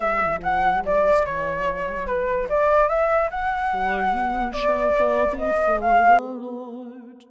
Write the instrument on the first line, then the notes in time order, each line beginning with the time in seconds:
flute
0.00 E5
0.42 F#5
0.85 D5
1.25 C#5
2.06 B4
2.49 D5
2.88 E5
3.30 F#5
4.52 D5
5.38 D#5
5.80 F5